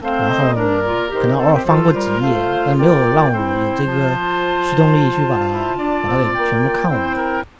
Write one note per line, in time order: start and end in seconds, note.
0.00 0.55 A3
0.00 0.55 C4
0.00 0.55 C5
0.00 0.29 F5
0.29 0.55 D#5
0.55 1.11 A#3
0.55 0.82 D4
0.55 1.38 A#4
0.55 1.10 D5
0.85 1.08 F4
1.08 1.64 D#3
1.08 1.36 G4
1.08 2.20 C5
1.39 1.66 C4
1.39 1.52 A4
1.54 1.66 G4
1.64 1.91 F3
1.64 3.32 F4
1.64 1.93 A4
1.93 2.20 G3
1.93 2.22 A#4
2.20 2.76 A3
2.20 2.77 C5
2.20 2.75 F5
2.77 3.32 A#3
2.77 3.32 D5
2.77 3.86 G5
3.32 3.85 C4
3.32 3.87 E4
3.32 5.77 C5
3.85 5.22 F3
3.85 6.89 F4
3.85 6.33 A5
5.25 5.51 F4
5.51 5.77 E4
5.77 6.05 D4
5.77 6.87 D5
6.06 6.34 C4
6.33 6.88 A#3
6.33 7.43 G5
6.88 7.43 C4
6.88 7.44 E4
6.88 7.16 C5
7.16 7.43 A#4